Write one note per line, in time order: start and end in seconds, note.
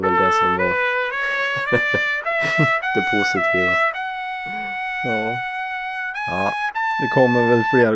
0.02 0.58 A4
0.58 1.11 B4
1.11 1.66 C#5
1.66 2.22 D5
2.24 2.80 E5
2.82 3.36 F#5
3.36 3.92 E5
3.94 6.14 F#5
6.14 6.70 G#5
6.74 7.86 A5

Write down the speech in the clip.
väl det som var det positiva. Ja. Ja. Det kommer väl fler